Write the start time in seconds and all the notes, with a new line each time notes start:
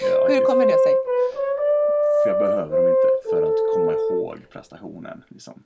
0.00 C5
1.05 B4
1.34 C#5
1.58 D5
2.70 C5
3.25 A4